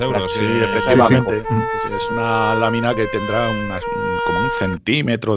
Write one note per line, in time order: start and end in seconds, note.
0.00 1.43 A#4
1.43 1.90 A4
1.90 2.85 A#4
2.89 3.81 C5
3.81 4.76 A#4